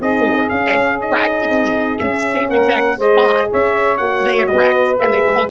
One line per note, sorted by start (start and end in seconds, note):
0.00 0.50 C4
0.00 0.50 D#4
0.00 2.50 G#4
0.00 0.49 D#5
0.49 1.00 C#4
0.49 1.49 C#4
0.49 0.99 F5
1.00 1.99 D#4
1.00 1.98 D#5
1.49 1.99 C4
1.98 2.97 C#4
1.98 2.49 C#4
1.98 2.48 E5
2.49 2.98 A#3
2.49 2.97 A#4
2.49 2.99 F#5
2.97 3.48 G#3
2.97 3.97 G#4
2.97 3.47 C5
2.97 3.50 D#5
3.50 4.00 C#4
3.50 4.50 C#5
3.50 3.97 E5
3.97 4.50 A#3
3.97 4.98 F#4
3.97 4.34 F#5
4.37 4.46 E5
4.46 4.99 B3
4.46 5.49 B4
4.46 4.96 D#5
4.99 5.24 A#3
4.99 5.49 G#4
4.99 5.49 E5
5.26 5.49 G#3